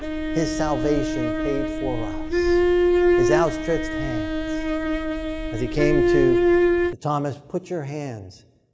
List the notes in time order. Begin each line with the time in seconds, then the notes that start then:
0.00 D#4
2.31 F4
3.45 D#4
5.77 F4